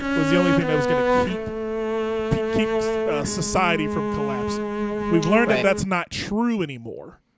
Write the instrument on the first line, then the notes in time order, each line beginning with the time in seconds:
cello
0.00 C#4
0.61 B3
1.28 A3
3.25 G#3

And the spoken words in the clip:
was the only thing that was going to keep pe- keep uh, society from collapsing. We've learned Right. that that's not true anymore,